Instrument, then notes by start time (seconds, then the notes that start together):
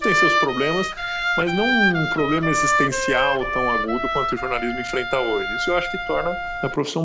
oboe
0.01 D5
0.47 D#5
0.96 F5
1.46 G5
1.94 F5
2.17 D#5
2.42 D5
2.91 C5
3.39 D5
3.87 E5
4.35 F5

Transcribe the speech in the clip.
têm seus problemas, mas não um problema existencial tão agudo quanto o jornalismo enfrenta hoje. Isso eu acho que torna a profissão